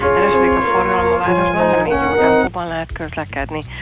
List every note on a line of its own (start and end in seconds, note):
0.00 0.32 C#4
0.00 1.56 F4
0.00 0.61 G#4
0.00 1.23 C#5
0.32 0.63 C4
0.61 1.25 A#3
0.61 1.23 A#4
1.23 1.85 F3
1.23 1.56 C#5
1.23 1.85 G#5
1.56 1.89 D#4
1.56 1.88 C5
1.85 2.16 A#3
1.85 2.17 C#4
1.85 2.47 A#4
1.85 2.47 F#5
2.17 2.47 C4
2.17 2.47 D#4